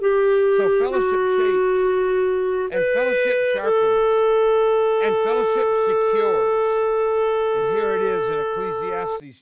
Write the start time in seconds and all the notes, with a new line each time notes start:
0.00 G4
0.90 F#4
2.71 B4
3.62 A4